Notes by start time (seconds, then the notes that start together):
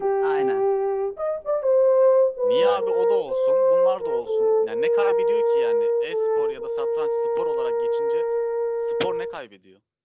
0.00 G4
1.16 D#5
1.44 D5
1.62 C5
2.36 B4
2.78 A#4
3.27 C5
4.00 A#4
4.26 A4
4.69 A#4
6.09 A4
6.58 A#4